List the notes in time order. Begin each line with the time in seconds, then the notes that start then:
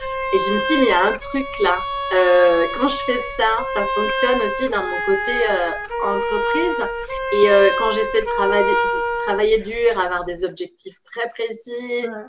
0.00 C5
1.20 C#5
3.56 C5
4.71 G#4
5.89 A#4
7.07 C5
8.25 A#4